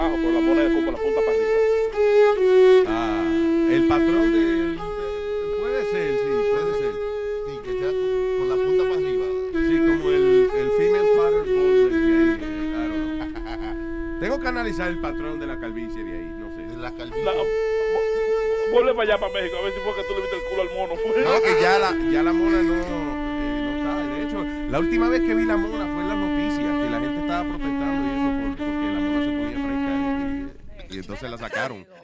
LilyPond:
\new Staff \with { instrumentName = "viola" } { \time 4/4 \tempo 4 = 63 e'4 a'4 gis'8 fis'8 e'4~ | e'4 gis'2. | fis'2 e'8 fis'8 gis'4 | fis'8 e'8 dis'4 e'2~ |
e'2 a'2 | b'2 a'4 e'4 | d'2 e'4 d'4~ | d'4 cis'4 d'4 cis'4 | }